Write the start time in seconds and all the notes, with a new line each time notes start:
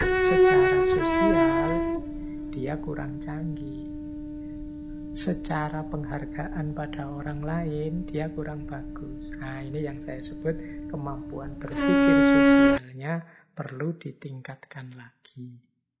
0.01 F#4
0.98 E4
1.95 D4
11.79 C#4